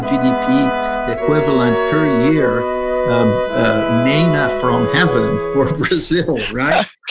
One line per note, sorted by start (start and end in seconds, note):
0.00 1.15 G#3
0.00 1.17 B3
0.00 1.16 B4
0.00 2.32 E5
1.16 2.33 A#3
1.16 3.48 F#4
1.16 2.31 C#5
2.33 3.45 B3
2.33 5.80 B4
2.33 3.47 D#5
3.45 4.61 G#3
3.45 4.06 E4
3.45 4.62 E5
4.07 4.63 F#4
4.62 5.78 E3
4.62 5.79 G#4
4.62 5.78 C#5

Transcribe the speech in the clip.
GDP equivalent per year, uh, uh, manna from heaven for Brazil, right?